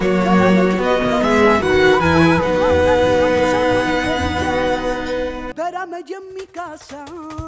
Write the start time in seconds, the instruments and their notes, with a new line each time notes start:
0.00 cello F#3, viola A#3, violin F#4 C#5
0.78 cello B3, viola B3, violin D#5
1.03 cello A#3
1.20 cello G#3, violin G#4 E5
1.59 cello D#3, viola F#4, violin B4 F#5
1.99 cello E3, viola E4, violin G#5
2.41 cello B3, viola D#4, violin F#5